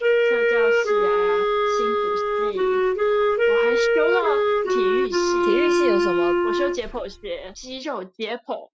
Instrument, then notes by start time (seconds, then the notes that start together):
clarinet
0.00 A#4
0.85 G#4
2.54 F#4
2.95 G#4
3.38 A#4
4.22 G#4
4.64 F#4
5.10 F4